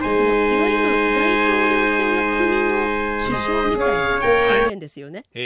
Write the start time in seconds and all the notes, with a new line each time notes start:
0.00 G#3 D#4 C5 G#5
3.30 G#4 D#5
3.75 C#4 C#5 F5
4.20 A#3 A#4 G5